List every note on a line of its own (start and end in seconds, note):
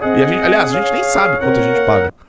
0.00 0.69 C4
0.00 1.40 G#4
0.00 0.70 D#5
0.00 0.71 F#5
0.69 1.39 C#4
0.69 2.10 C#5
0.69 1.40 F5
1.40 1.73 C4
1.40 2.10 A#4
1.40 2.10 F#5
1.73 2.08 A#3